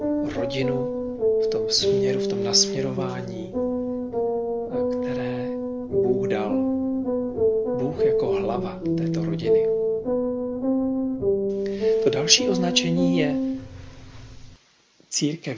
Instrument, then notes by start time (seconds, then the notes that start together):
tuba
0.00 D4
0.35 C#4
0.60 B3
1.18 A3
1.81 G3
2.94 F#3
3.53 B3
4.12 A#3
4.71 B3
5.91 G3
6.48 C4
7.05 B3
7.36 A3
7.65 B3
7.97 A3
8.25 G3
8.55 F#3
8.81 E3
9.44 A3
10.05 B3
10.61 C4
11.20 G3
11.79 A3
12.37 B3
12.95 C4